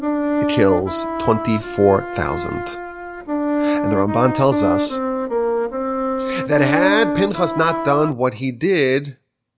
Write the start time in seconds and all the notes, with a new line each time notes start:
0.00 D4
0.85 E4
1.61 F4
3.26 D4
4.06 D#4
4.49 D4
4.89 C4
5.29 A#3
5.69 C4
6.48 D4
7.33 E4